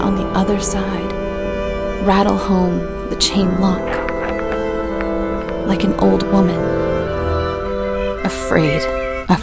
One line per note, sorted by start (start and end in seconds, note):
0.00 3.28 G3
0.00 4.32 G4
0.00 3.27 B4
0.00 3.26 D5
3.28 3.81 C4
3.28 6.01 C5
3.28 5.46 E5
3.81 4.36 B3
4.33 4.87 A3
4.33 5.97 A4
4.87 5.42 G3
5.45 6.00 F#3
5.45 8.17 D5
5.99 6.54 G3
5.99 9.26 G4
5.99 6.55 B4
6.54 7.09 A3
6.54 7.07 C5
7.07 7.61 B3
7.07 7.61 D5
7.61 8.16 G3
7.61 8.17 B4
8.16 9.25 C4
8.16 9.26 C5
8.16 9.26 E5